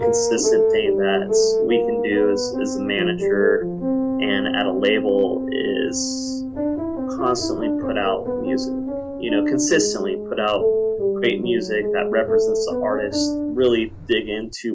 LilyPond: \new Staff \with { instrumentName = "tuba" } { \time 4/4 \tempo 4 = 142 ais4 a4 g4 a4 | ais4 b4 c'4 f8 g8 | a8 f8 c'2.~ | c'2.~ c'8 d'8 |
e'8 c'8 f'8 e'8 d'8 c'8 ais8 b8 | c'4 cis'4 d'4 gis4~ | gis4 a4 g4 fis4 | gis4 a4 b8 cis'8 d'4 | }